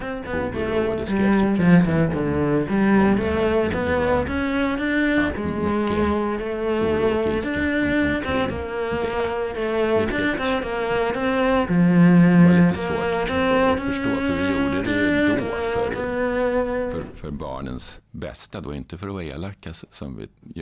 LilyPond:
\new Staff \with { instrumentName = "cello" } { \time 4/4 \tempo 4 = 113 c'8 b8 a4 g4 f8 e8 | d4 g4 a4 b4 | cis'4 d'4 gis2 | a2 d'4. c'8 |
ais2 a4 d'8 c'8 | ais4 c'4 f2 | ais4 c'4 cis'2 | d'4 ais4 b2 | }